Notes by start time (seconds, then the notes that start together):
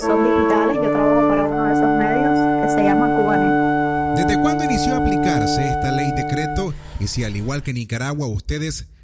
0.00 A3 E4 A4 C#5
0.72 D3 D4 D5
1.50 F#5